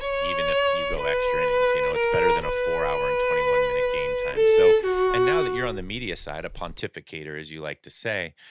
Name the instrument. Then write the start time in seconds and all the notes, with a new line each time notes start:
violin
0.00 C#5
0.98 B4
1.93 A#4
2.42 B4
4.35 A4
4.83 F#4